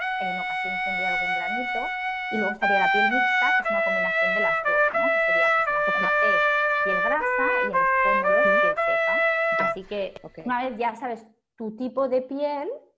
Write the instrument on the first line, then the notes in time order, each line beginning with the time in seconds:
trumpet
0.00 F#5
2.61 G5
3.10 F#5
3.64 E5
4.64 D5
4.93 E5
5.65 D5
7.20 B4
7.73 C5
8.23 D5
8.76 E5